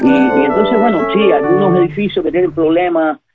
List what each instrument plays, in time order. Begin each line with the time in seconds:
0.00 tuba B3, trombone D4, horn D5
0.06 trumpet F#5
0.27 tuba A3, horn C5
0.49 tuba G3, horn B4, trumpet E5
0.94 tuba A3, trombone C#4, horn A4
1.20 trumpet D5
1.42 tuba D3, trombone F#4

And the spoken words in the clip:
y, y, entonces, bueno, sí, algunos edificios que tienen problemas